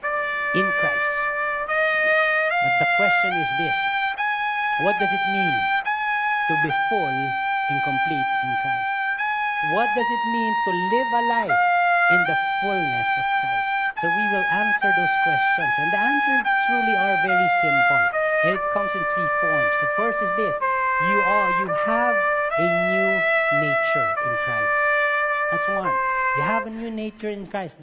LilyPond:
\new Staff \with { instrumentName = "trumpet" } { \time 4/4 \tempo 4 = 72 d''2 dis''4 f''4 | g''4 gis''4 g''4 gis''4 | g''2. gis''4 | ais''4.~ ais''16 f''4 g''4~ g''16~ |
g''8. gis''4 g''4 gis''4 g''16~ | g''8. f''4 dis''8 d''4.~ d''16~ | d''8. c''4~ c''16 d''4 e''4~ | e''4 d''2 c''4 | }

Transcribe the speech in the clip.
in Christ. But the question is this, what does it mean to be full incomplete in Christ. What does it mean to live a life in the fullness of Christ? So we will answer those questions. And the answer truly are very simple. And it comes in three forms. The first is this. You are, you have a new nature in Christ. That's one. You have a new nature in Christ.